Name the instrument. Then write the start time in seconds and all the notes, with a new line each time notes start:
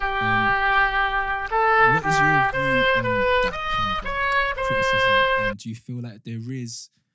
oboe
0.00 G4
1.50 A4
2.02 G4
2.52 C5
3.03 B4
3.51 D#5
4.04 C#5
4.56 C5